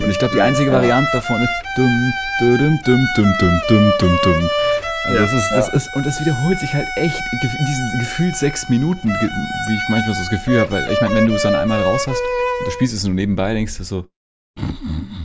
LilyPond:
\new Staff \with { instrumentName = "violin" } { \time 4/4 \tempo 4 = 149 d''2 e''4 f''4 | g''2. fis''4 | e''4 d''4 cis''4 d''4 | e''2 fis''2~ |
fis''1~ | fis''2~ fis''8 e''8 fis''4~ | fis''2 cis''8 fis''8 d''8 cis''8 | d''4 cis''4 b'2 | }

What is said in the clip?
Und ich glaube, die einzige Variante davon ist dum, dum, dum, dum, dum, dum, dum, dum. Also das ist, das ist, und das wiederholt sich halt echt, diese gefühlt sechs Minuten, wie ich manchmal so das Gefühl habe, weil ich meine, wenn du es dann einmal raus hast und du spielst es nur nebenbei, denkst du so.